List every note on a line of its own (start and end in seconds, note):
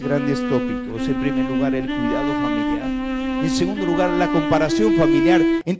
0.01 0.95 B3
0.96 1.87 C4
1.87 2.80 D4
2.80 3.73 C4
3.76 4.67 D4
4.67 5.61 E4